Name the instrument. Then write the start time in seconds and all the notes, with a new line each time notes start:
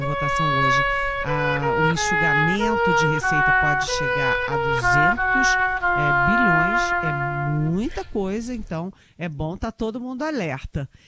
oboe
0.00 C#5
1.27 B4
1.61 A#4
1.95 G#4
2.58 A#4
3.21 F#4
3.87 B4
4.50 A#4
4.82 F4
5.16 F#4
5.80 F4